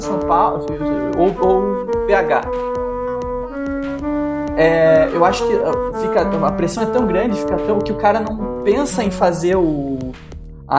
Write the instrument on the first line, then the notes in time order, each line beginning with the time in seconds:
bassoon
0.00 D3
0.78 D4
1.35 B3
1.86 A#3
2.43 B3
3.49 C#4
4.00 D4
4.84 C#4
5.13 B3
5.37 A#3
5.67 B3
5.91 A3
6.21 G3
6.75 A3
7.26 D3
8.37 B2
8.90 F#3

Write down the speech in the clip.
São Paulo, ou, ou BH. É, eu acho que ah, fica, a pressão é tão grande fica tão, que o cara não pensa em fazer o, a